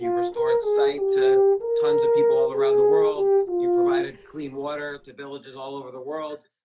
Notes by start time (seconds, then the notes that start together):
0.00 F4
0.35 A#4
0.62 G#4
0.97 G4
1.60 A#4
2.51 G#4
3.15 G4
3.47 F4